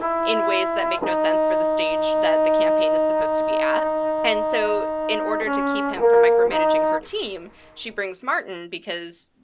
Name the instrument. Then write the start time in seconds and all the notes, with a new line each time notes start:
trombone
0.00 E4
1.03 D#4
5.45 C#4
5.99 A#3
6.51 D#4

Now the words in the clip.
in ways that make no sense for the stage that the campaign is supposed to be at. And so in order to keep him from micromanaging her team, she brings Martin because